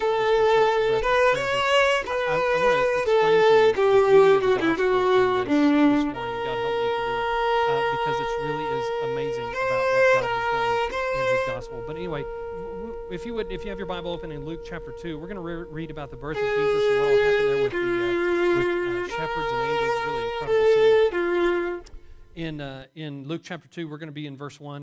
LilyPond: \new Staff \with { instrumentName = "violin" } { \time 4/4 \tempo 4 = 88 a'4. b'8 cis''4 b'4~ | b'8 a'4 g'4 fis'16 e'16 fis'4 | d'4 ais'2.~ | ais'2 c''4 ais'4 |
c''4 ais'2.~ | ais'1 | gis'2 f'2 | ais'2 a'4 f'4 | }